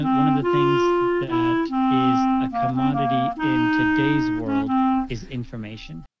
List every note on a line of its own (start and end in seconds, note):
0.00 0.41 C4
0.41 1.25 F4
1.27 1.68 E4
1.68 2.50 C4
2.50 2.71 A#3
2.73 2.92 C4
2.92 3.34 A#3
3.36 4.41 D#4
4.43 4.64 C#4
4.64 5.06 C4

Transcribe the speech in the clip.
of one of the things that is a commodity in today's world is information.